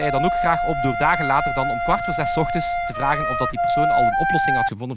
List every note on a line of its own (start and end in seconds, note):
0.00 2.93 F5
2.93 3.51 D#5
3.55 4.11 F5
4.11 4.69 G5